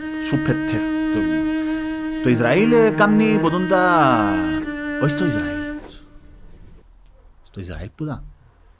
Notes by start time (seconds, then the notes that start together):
0.00 D#4
2.30 D#3
3.47 D#4
4.63 D4